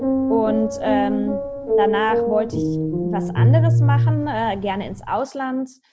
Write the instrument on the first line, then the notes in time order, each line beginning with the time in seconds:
tuba
0.00 C4
0.45 C#4
0.84 C4
1.26 C#4
1.67 A3
2.08 A#3
2.52 D#3
2.91 F3
3.36 A#2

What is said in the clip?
Und ähm, danach wollte ich was anderes machen, äh, gerne ins Ausland,